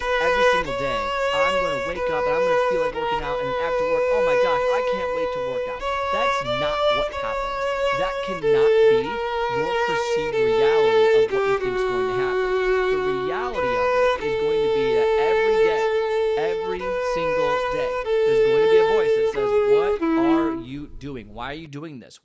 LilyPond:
\new Staff \with { instrumentName = "violin" } { \time 4/4 \tempo 4 = 93 b'4 cis''2 b'4~ | b'8 ais'8 b'2.~ | b'4 cis''4 d''4 cis''4~ | cis''4 a'4 ais'2 |
a'4. g'8 fis'2~ | fis'4 b'4 a'2~ | a'2 b'2 | a'2 gis'4 e'4 | }